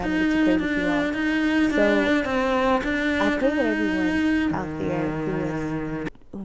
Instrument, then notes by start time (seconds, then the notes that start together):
cello
0.02 D#4
0.59 D4
1.13 D#4
1.70 D4
2.24 C4
2.83 D4
3.40 D#4
4.51 D#3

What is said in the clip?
I needed to pray with you all. So I pray that everyone out there who has who